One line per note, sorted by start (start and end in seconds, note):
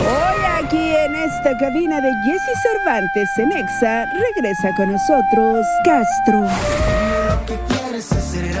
0.00 0.60 D#5
0.60 1.83 F5
1.84 4.29 G5
4.29 4.90 G#5
4.92 5.53 G5
5.53 6.10 F5
6.10 6.40 G5
6.40 6.56 F5
6.61 6.75 D5
6.75 7.34 D#5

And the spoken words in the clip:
Hoy aquí en esta cabina de Jesse Cervantes en Exa regresa con nosotros Castro.